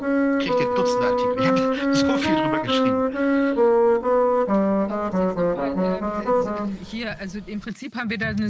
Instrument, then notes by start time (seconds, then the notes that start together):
bassoon
0.00 C#4
0.46 B3
1.35 C4
1.76 C#4
2.23 D#4
2.66 C4
3.13 C#4
3.55 A#3
4.01 B3
4.47 G3
4.88 G#3
5.12 F#3
5.35 F3
5.55 C#3
5.75 F#3
6.00 G#3
6.24 B3
6.43 G#3